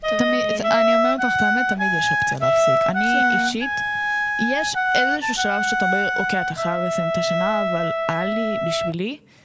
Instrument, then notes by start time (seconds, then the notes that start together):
clarinet
0.02 D#5
0.62 E5
1.17 F#5
1.77 G#5
2.40 E5
2.93 F#5
3.59 G#5
4.74 F#5
5.20 A5
5.36 F#5
6.55 E5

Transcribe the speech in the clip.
תמיד, אבל, אה, אני אומרת לך את האמת, תמיד יש אופציה להפסיק. אני כן. אישית, יש איזשהו שלב שאתה אומר, אוקיי, אתה חייב לסיים את השנה, אבל היה לי, בשבילי,